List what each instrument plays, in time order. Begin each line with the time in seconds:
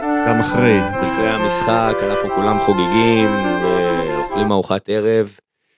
0.00 bassoon D4, clarinet D4, oboe A4, flute F#5
0.48 bassoon G3, oboe B4, flute G5
0.91 bassoon C4, clarinet E4, oboe C5
1.37 bassoon F3, clarinet F4, flute A5
1.81 bassoon F4, clarinet G4, oboe B4, flute D5
2.24 bassoon E4, oboe C5, flute G5
2.70 bassoon F4, clarinet F4, flute A5
3.14 bassoon C4, clarinet E4, flute G5
3.40 bassoon D4, clarinet F4
3.58 bassoon E4, clarinet G4
3.82 bassoon C4, clarinet E4
4.05 clarinet F4, bassoon F4, flute A5
4.28 bassoon E4, clarinet G4, flute G5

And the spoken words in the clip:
גם אחרי. אחרי בלגרד. המשחק אנחנו כולם חוגגים ואוכלים ארוחת ערב